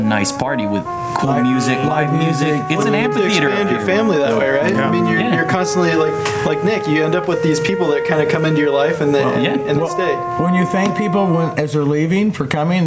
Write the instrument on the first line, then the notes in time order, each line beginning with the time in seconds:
trombone
0.00 C#4
0.46 D#4
0.84 F4
1.29 F#4
3.02 G#4
3.86 C#4
4.29 D#4
4.73 F4
5.15 F#4
5.57 G#4
7.30 A#4
9.01 G#4
9.86 F4